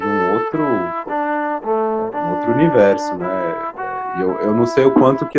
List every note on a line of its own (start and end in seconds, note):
0.00 0.52 A4
0.53 1.06 E4
1.09 1.62 D4
1.63 2.12 A3
2.12 3.19 D4
3.20 3.74 E4
3.77 4.28 F#4
4.28 5.33 E4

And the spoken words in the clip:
de um outro é, um outro universo, né? É, e eu, eu não sei o quanto que